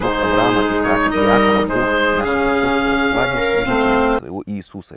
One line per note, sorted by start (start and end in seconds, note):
0.00 0.56 G#2
0.00 2.24 D#4
0.00 1.10 G#4
0.00 0.82 C5
0.56 1.12 G#3
0.83 1.10 C#5
1.10 1.67 G3
1.10 1.68 A#4
1.10 1.66 D#5
1.67 2.23 G#3
1.67 3.37 G#4
1.67 2.24 C5
2.24 3.09 C#3
2.24 3.64 C#4
2.24 4.19 F5
3.10 3.66 C#4
3.37 3.65 A#4
3.64 4.19 A3
3.64 4.19 C4
3.64 4.19 C5